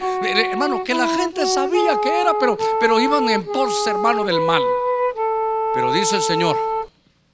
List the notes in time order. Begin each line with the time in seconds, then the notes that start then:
0.00 F#4
0.87 E4
1.31 F#4
1.70 G#4
2.56 A4
3.44 G#4
4.28 B4
5.14 A4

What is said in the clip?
hermano, que la gente sabía que era, pero, pero iban en pos, hermano, del mal. Pero dice el Señor,